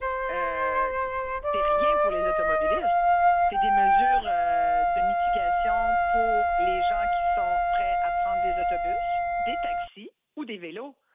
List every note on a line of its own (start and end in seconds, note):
0.00 1.41 C5
1.42 2.09 D5
2.09 2.79 D#5
2.80 3.51 F5
3.51 4.22 G5
4.24 9.88 F5